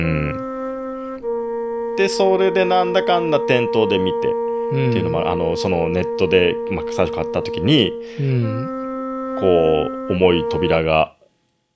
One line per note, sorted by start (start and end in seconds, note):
0.00 1.20 C4
1.21 8.40 A#3
8.40 10.19 C4
10.19 10.79 A#3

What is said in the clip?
うん。で、それでなんだかんだ店頭で見て、い。うん。っていうのもある、あの、そのネットで、まあ、最初買った時に、うん。こう、重い扉が